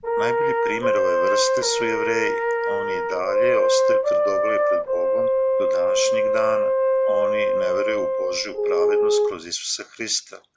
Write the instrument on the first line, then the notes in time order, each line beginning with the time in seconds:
horn
0.03 A#4
0.81 C5
1.61 A#4
3.24 C5
4.03 D5
4.86 C5
8.54 G#4